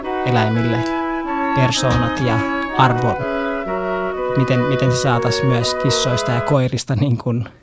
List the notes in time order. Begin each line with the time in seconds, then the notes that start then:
0.00 D#4 F#4 B4 F#5
0.53 E4 G#5
1.24 C#4 C#5 A5
1.72 C4 D#4 D#5 G#5
2.18 C#4 E4 C#5
2.66 D#4 F#4 F#5
2.94 B4
3.16 C#4 G#4 E5
3.64 F#3 F#4 A#4
4.11 B3 B4 D#5
5.11 A#3 C#5
5.58 B3 B4 D#5
5.85 A#3
6.06 G#3 G#4 E5